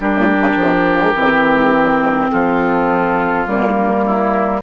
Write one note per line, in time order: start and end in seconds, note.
0.00 0.56 G3
0.00 1.15 D4
0.00 2.31 G4
0.00 2.31 A#4
0.56 1.13 F3
1.14 2.29 E3
1.14 3.45 C4
2.31 3.47 F3
2.31 4.04 F4
2.31 3.46 A4
3.45 4.61 G3
3.45 4.61 A#3
3.45 4.61 A#4
4.05 4.61 E4